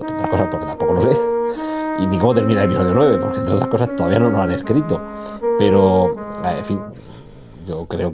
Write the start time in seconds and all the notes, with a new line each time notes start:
0.00 D#4
0.78 A#3
1.55 D#4
2.29 C4
3.84 C#4
4.63 G#3
5.40 A#3
6.14 G#3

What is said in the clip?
entre otras cosas porque tampoco lo sé, y ni cómo termina el episodio 9, porque entre otras cosas todavía no lo han escrito. Pero, eh, en fin, yo creo